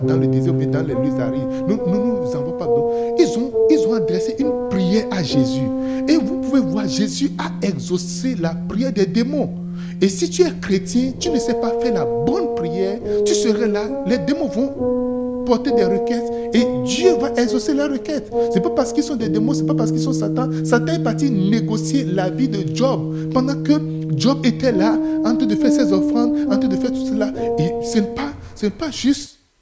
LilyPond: \new Staff \with { instrumentName = "tuba" } { \time 4/4 \tempo 4 = 68 c4 c'4 b4 ais4 | a4 b4 c'2 | f1~ | f8. ais2 gis4 cis'16~ |
cis'8. b4 ais4 b8 ais8 gis16~ | gis8. ais4 dis2~ dis16~ | dis1 | dis'4 d'4 c'4 ais4 | }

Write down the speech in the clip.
dans le désert ou bien dans les lieux arides. Ne nous, envoie pas. Ils, ont, ils ont adressé une prière à Jésus. Et vous pouvez voir, Jésus a exaucé la prière des démons. Et si tu es chrétien, tu ne sais pas faire la bonne prière, tu serais là, les démons vont porter des requêtes et Dieu va exaucer leurs requêtes. Ce n'est pas parce qu'ils sont des démons, ce n'est pas parce qu'ils sont Satan. Satan est parti négocier la vie de Job pendant que Job était là en train de faire ses offrandes, en train de faire tout cela. Et ce n'est pas, pas juste